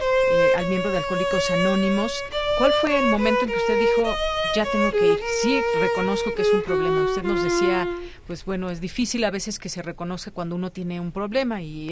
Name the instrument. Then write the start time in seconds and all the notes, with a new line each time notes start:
violin
0.00 C5
0.57 C#5
2.32 D5
2.88 C#5
3.18 B4
3.47 A#4
4.04 D#5
4.63 C#5
4.92 G#4
5.20 A#4
6.35 G#4
6.67 F#4
7.22 F4